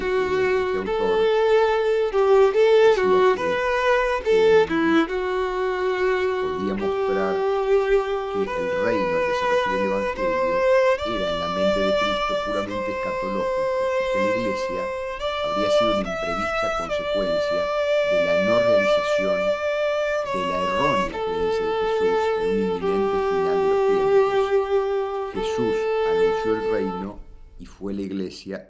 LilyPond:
\new Staff \with { instrumentName = "violin" } { \time 4/4 \tempo 4 = 71 fis'4 a'4. g'8 a'8 fis'8 | b'4 a'8 e'8 fis'2 | g'2 b'2 | c''4 d''2 c''4~ |
c''2 d''4 e''4 | d''1 | cis''4 a'2 g'4~ | g'2 a'2 | }